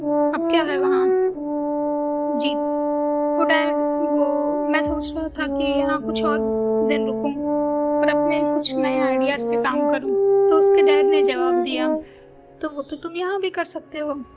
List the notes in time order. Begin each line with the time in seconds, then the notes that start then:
0.00 D4
0.34 E4
0.66 F#4
1.35 D4
5.36 C#4
5.99 A3
7.33 D4
8.66 C4
9.34 A#3
9.68 D4
10.02 G4
11.34 F4
11.69 D#4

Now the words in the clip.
अब क्या है वहाँ? जीत? वो डैड, वो, मैं सोच रहा था कि यहाँ कुछ और दिन रुकूं और अपने कुछ नए आइडियाज़ पे काम करूँ। तो उसके डैड ने जवाब दिया तो वो तो तुम यहाँ भी कर सकते हो।